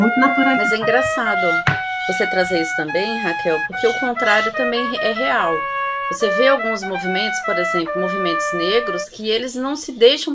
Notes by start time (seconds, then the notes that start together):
0.00 F5
0.81 D#5
1.24 F5
1.64 F#5
2.86 G#5
3.71 F#5
4.15 E5
4.53 D#5
4.74 C#5
4.96 D#5
5.15 E5
5.37 C#5
6.20 D5
6.58 E5
6.81 F#5
6.93 G5
7.03 F#5
7.43 E5
7.86 D5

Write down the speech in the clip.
muito natural. Mas é engraçado você trazer isso também, Raquel, porque o contrário também é real. Você vê alguns movimentos, por exemplo, movimentos negros, que eles não se deixam